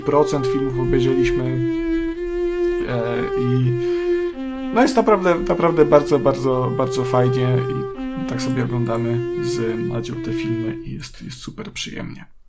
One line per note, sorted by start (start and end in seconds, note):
0.00 0.72 G4
0.72 1.43 F4
1.43 2.15 E4
2.15 2.88 F4
2.89 3.61 G4
3.63 4.33 F4
4.33 5.05 C4
5.08 6.51 F4
6.51 7.95 G4
7.95 8.66 C4
8.66 10.11 F4
10.13 10.85 E4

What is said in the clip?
procent filmów obejrzeliśmy e, i no jest naprawdę, naprawdę bardzo, bardzo, bardzo fajnie i tak sobie oglądamy z Madzią te filmy i jest, jest super przyjemnie.